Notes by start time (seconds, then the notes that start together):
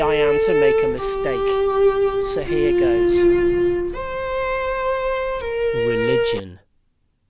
0.00 A4
0.97 G4
2.46 F4
3.93 C5
5.41 A#4